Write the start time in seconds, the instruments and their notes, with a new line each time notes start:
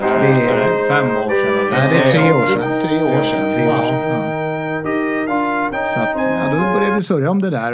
0.00 tuba C4, trombone D#4, horn G4, trumpet C5
0.43 tuba G#3, horn C5
1.27 tuba G3, trombone G4, horn B4, trumpet D5
1.71 tuba C4, horn C5, trumpet D#5
2.14 trombone F4, horn A#4, trumpet F5
2.20 tuba D4
2.60 tuba D#4, trombone D#4, trumpet G5
3.99 tuba D#3
4.84 tuba D#4, trombone G4, trumpet D#5
5.26 tuba D4, trombone F4, trumpet F5
5.70 tuba C#4, trombone D#4, trumpet G5
6.12 tuba C4, horn C5, trumpet G#5
6.57 tuba C#4, trombone F4, horn G#4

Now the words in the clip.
Är det, Det är- är det fem år sedan eller? Nej, det är tre år Det är sedan. Tre år sedan. Tre år sedan. Ja. Så att, ja, då började vi surra om det där.